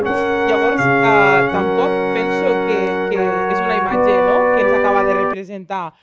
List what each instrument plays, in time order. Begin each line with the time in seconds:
0.00 trombone C#4, horn A#4, trumpet F#5
0.06 tuba C#4
0.77 tuba C#3, horn G#4, trumpet F5
1.47 tuba F#3, horn A#4, trumpet F#5
3.15 trombone F#4, trumpet C#5
3.88 tuba B3, horn B4, trumpet D5
4.62 trombone G4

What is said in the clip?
Sí. Llavors, eh, tampoc penso que, que és una imatge no? que ens acaba de representar.